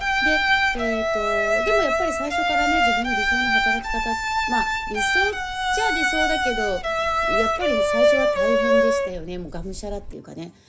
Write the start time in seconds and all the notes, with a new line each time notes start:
0.00 G5
0.78 E5
2.30 F5
3.04 G5
3.83 A5
4.94 G5
5.32 F#5
6.83 E5
7.61 D5
8.35 C#5